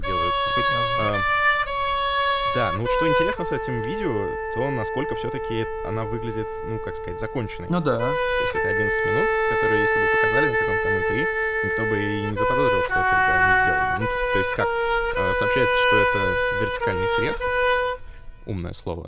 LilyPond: \new Staff \with { instrumentName = "oboe" } { \time 4/4 \tempo 4 = 107 cis''2 d''4 cis''4~ | cis''4 b'4 a'2~ | a'1~ | a'2~ a'16 b'4 a'8.~ |
a'1~ | a'2 b'4 fis'4~ | fis'4 b'4 ais'4 b'4~ | b'2 ais'4 b'4 | }